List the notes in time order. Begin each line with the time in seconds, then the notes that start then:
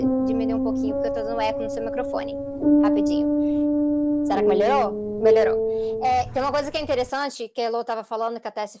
0.00 C4
0.86 C#4
2.62 D4
4.33 G#3
5.20 A3